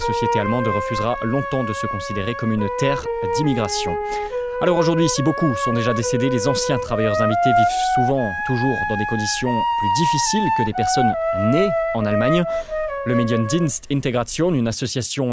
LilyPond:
\new Staff \with { instrumentName = "flute" } { \time 4/4 \tempo 4 = 140 ais'4 c''4. cis''4.~ | cis''2 b'4 ais'4 | gis'2 b'2 | cis''2 b'2 |
dis''4 f''4 fis''4 gis''4~ | gis''2 ais''2 | a''4 fis''4 e''2 | dis''4 e''8 dis''8 cis''2 | }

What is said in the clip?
société allemande refusera longtemps de se considérer comme une terre d'immigration. Alors aujourd'hui, si beaucoup sont déjà décédés, les anciens travailleurs invités vivent souvent toujours dans des conditions plus difficiles que des personnes nées en Allemagne. Le Mediendienst Integration, une association